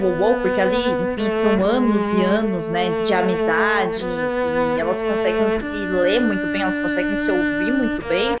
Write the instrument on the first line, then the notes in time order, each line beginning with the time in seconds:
cello
0.00 B3
1.18 A3
1.62 G#3
2.40 A3
4.00 B3
4.80 A3
5.60 D4
8.01 A#3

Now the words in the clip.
uou, uou, porque ali, enfim, são anos e anos, né, de amizade e elas conseguem se ler muito bem, elas conseguem se ouvir muito bem.